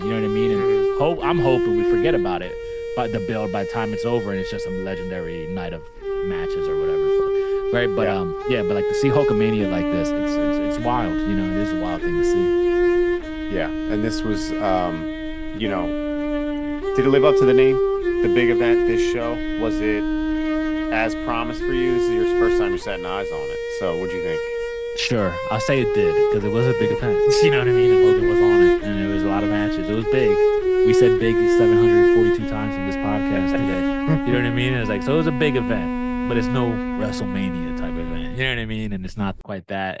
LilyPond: \new Staff \with { instrumentName = "viola" } { \time 4/4 \tempo 4 = 50 g'4 f'4 ais'2~ | ais'4 g'2 gis'4 | d'4 dis'4 f'4 dis'4~ | dis'4 d'4 g'4 f'4 |
dis'2 f'4 ais'4~ | ais'4 c''8 gis'8 ais'8 gis'8 fis'8 f'8 | dis'4 gis'8 fis'8 f'4 cis'4~ | cis'4 b2. | }